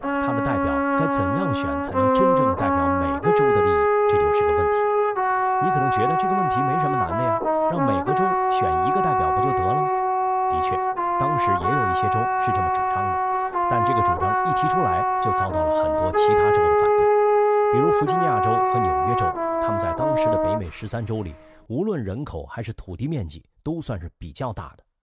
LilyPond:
\new Staff \with { instrumentName = "trombone" } { \time 4/4 \tempo 4 = 93 cis'2. c'4 | cis'4 gis'2. | fis'2. e'8 dis'8 | cis'8 fis'2.~ fis'8~ |
fis'4 f'4 fis'2~ | fis'4 f'4 fis'2 | dis'4 gis'2. | fis'2 e'4 dis'4 | }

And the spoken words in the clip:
它的代表该怎样选才能真正代表每个州的利益，这就是个问题。你可能觉得这个问题没什么难的呀，让每个州选一个代表不就得了吗？的确，当时也有一些州是这么主张的，但这个主张一提出来，就遭到了很多其他州的反对，比如弗吉尼亚州和纽约州。他们在当时的北美十三州里，无论人口还是土地面积，都算是比较大的。